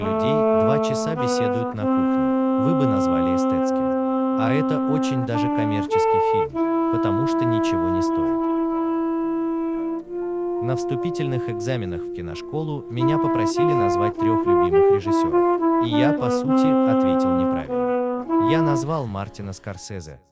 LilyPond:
\new Staff \with { instrumentName = "saxophone" } { \time 4/4 \tempo 4 = 102 a2 b4 c'4~ | c'1~ | c'4 d'4 a'4 e'4~ | e'1~ |
e'4 f'2.~ | f'2 e'4 f'4 | e'8 f'8 g'8 e'8 f'8 e'8 d'8 b8 | c'2 b4 e'4 | }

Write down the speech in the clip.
людей два часа беседуют на кухне, вы бы назвали эстетским. А это очень даже коммерческий фильм, потому что ничего не стоит. На вступительных экзаменах в киношколу меня попросили назвать трех любимых режиссеров– и я, по сути, ответил неправильно. Я назвал Мартина Скорсезе,